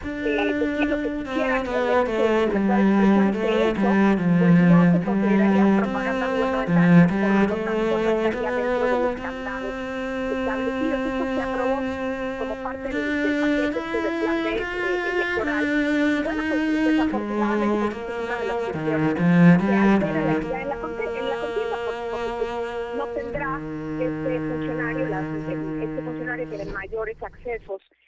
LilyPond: \new Staff \with { instrumentName = "cello" } { \time 4/4 \tempo 4 = 72 d'4. c'8 b8 a8 g4 | a8 g8 f4 g4 c'4 | f8 g8 a4 b4 c'4~ | c'2.~ c'8 d'8~ |
d'8 e'4 f'4 d'4 dis'8~ | dis'8 gis4 ais4 dis8 f8 g8 | dis8 ais2.~ ais8 | dis1 | }